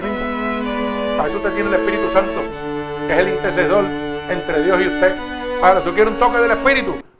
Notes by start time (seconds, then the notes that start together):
0.00 G#3 B3 B4 E5
0.64 D5
1.24 A3 E4 A4 C#5
2.49 D3 D4 F#5
4.55 D4
5.16 B3 B4
5.75 A#3 C#4 C#5